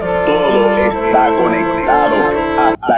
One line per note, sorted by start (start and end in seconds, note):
0.00 0.47 F3
0.00 0.90 F4
0.00 2.75 A4
0.00 0.92 D5
0.47 0.93 G3
0.90 1.37 A3
0.90 1.82 E4
0.90 2.75 C5
1.37 1.83 F3
1.86 2.75 D3
1.86 2.32 F4
2.34 2.75 E4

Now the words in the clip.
Todo está conectado. Hasta